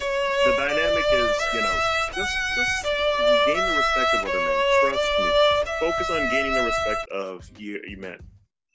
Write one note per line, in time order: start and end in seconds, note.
0.00 0.68 C#5
0.68 1.39 D5
1.39 2.09 E5
2.12 2.83 F#5
2.83 3.54 D5
3.54 4.24 E5
4.26 4.92 C#5
4.92 5.63 D5
5.66 7.06 E5